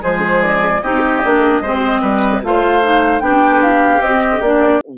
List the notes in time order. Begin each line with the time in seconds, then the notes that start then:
0.00 F3 G#3 G#4 C5
0.42 D5
0.82 C4 D#4 G4 D#5
1.23 A#3 D4
1.61 G#3 C4 C5
2.01 G3 B4
2.43 A3 F4 C5 F5
2.82 D#4
3.19 B3 D4 G4 G5
3.61 F5
3.99 C4 D#5
4.40 A#3 D4 D5